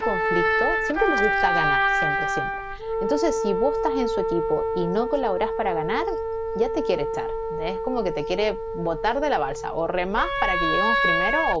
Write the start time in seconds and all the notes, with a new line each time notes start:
0.00 A4
0.94 G4
2.79 A4
10.16 C#5